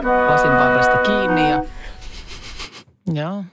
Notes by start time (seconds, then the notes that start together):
0.00 B3 F#4 D#5
1.22 D#4 F#5